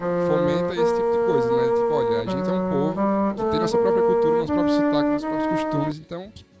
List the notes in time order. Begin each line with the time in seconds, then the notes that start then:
0.00 F3
0.76 A#3
2.25 F#3
2.95 G3
3.37 A3
3.70 A#3
4.46 D4
5.20 D#4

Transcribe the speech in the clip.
fomenta esse tipo de coisa, né? Tipo, olha, a gente é um povo que tem nossa própria cultura, nosso próprio sotaque, nossos próprios costumes, então,